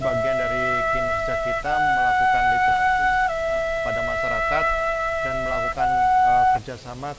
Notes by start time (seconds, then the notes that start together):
0.00 E5
1.63 F#5
3.28 E5
5.75 F#5